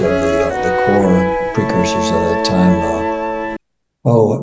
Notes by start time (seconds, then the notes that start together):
0.00 C#4 G#4 C#5 E5
0.50 D#4 F#4 B4 F#5
1.02 E4 G#5
1.53 A3 C#5 A5